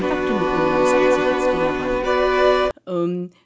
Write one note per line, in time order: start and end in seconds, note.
0.00 2.70 B3
0.00 2.02 D4
0.00 2.03 F#4
0.00 2.03 B4
2.02 2.69 F#4
2.02 2.70 B4
2.02 2.71 D5